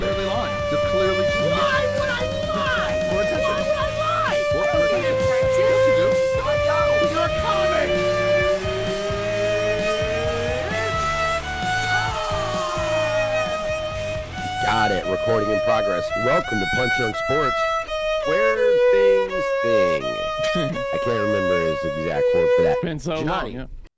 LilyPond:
\new Staff \with { instrumentName = "violin" } { \time 4/4 \tempo 4 = 84 d''2. dis''4~ | dis''2 d''4 c''4~ | c''4 d''4 dis''4 d''4 | dis''2. e''4 |
fis''4 dis''2. | fis''4 dis''4. e''8 fis''4 | e''4 dis''8 cis''8 b'4 cis''4 | dis''4 cis''2 b'4 | }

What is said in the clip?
Clearly lying. You're clearly just Why would I lie? For attention. Why would I lie? For I don't need attention. attention. Yes, you do. No, I don't. You're a comic. Got it. Recording in progress. Welcome to Punch Drunk Sports, where things thing. I can't remember his exact quote for that. Been so Johnny, long. Yeah.